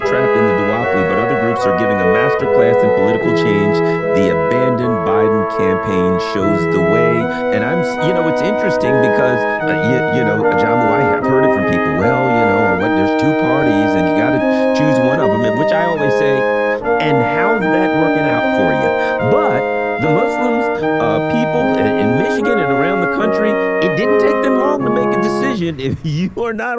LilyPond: <<
  \new Staff \with { instrumentName = "trumpet" } { \time 4/4 \tempo 4 = 75 e''2 dis''4 e''4~ | e''2 cis''2 | e''4 fis''2 gis''4 | fis''4 f''4 dis''4 f''4 |
g''2 gis''4 ais''4 | gis''4 f''4 g''2 | f''2 g''2 | f''4 dis''2 cis''4 | }
  \new Staff \with { instrumentName = "horn" } { \time 4/4 b'4 cis''4 b'4. a'8 | gis'4 b'4 a'2 | gis'4 b'2. | ais'4. gis'8 g'8 dis'8 ais'4~ |
ais'2 c''4 dis''4 | c''4 ais'2 c''4~ | c''4 ais'2 gis'4~ | gis'4 ais'4 gis'8 fis'8 f'4 | }
  \new Staff \with { instrumentName = "trombone" } { \time 4/4 gis'4 fis'2 b4 | e'1~ | e'2 dis'2~ | dis'4 d'4 dis'8 gis'8 d'4 |
dis'1~ | dis'4 d'4 dis'2~ | dis'4 d'4 dis'2 | cis'2 c'4 gis4 | }
  \new Staff \with { instrumentName = "tuba" } { \time 4/4 gis4 ais4 b8 a8 gis8 fis8 | e4 gis4 a2 | e4 b2 gis4 | dis4 ais4 c'4 ais4 |
dis'4 d'4 c'4 g4 | gis4 ais4 dis'8 d'8 c'8 ais8 | gis4 ais4 dis4 c'4 | cis'4 fis4 gis4 cis4 | }
>>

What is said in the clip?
trapped in the duopoly, but other groups are giving a masterclass in political change. The abandoned Biden campaign shows the way. And I'm, you know, it's interesting because, uh, you, you know, Jamu, I have heard it from people. Well, you know, what there's two parties and you got to choose one of them. Which I always say, and how's that working out for you? But the Muslims, uh, people in Michigan and around the country, it didn't take them long to make a decision. If you are not